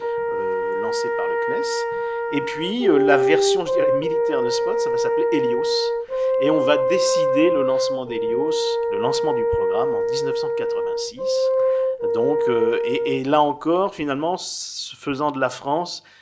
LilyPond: \new Staff \with { instrumentName = "horn" } { \time 4/4 \tempo 4 = 145 ais'1~ | ais'2~ ais'8. g'4~ g'16~ | g'8. c''4 ais'2~ ais'16~ | ais'2~ ais'8. c''4~ c''16~ |
c''2.~ c''8 ais'8~ | ais'1~ | ais'2. c''4~ | c''4 ais'2. | }